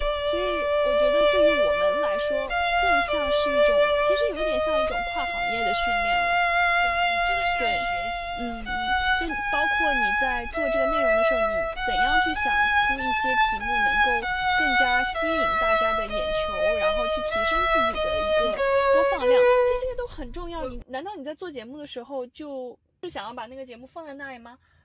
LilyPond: \new Staff \with { instrumentName = "violin" } { \time 4/4 \tempo 4 = 97 d''1 | f''4 d''2 dis''4 | f''1~ | f''2 fis''4 gis''4~ |
gis''4 e''2 fis''4 | gis''4 a''4 gis''4 fis''4~ | fis''8 e''4. dis''2 | e''4 dis''4 cis''4 b'4 | }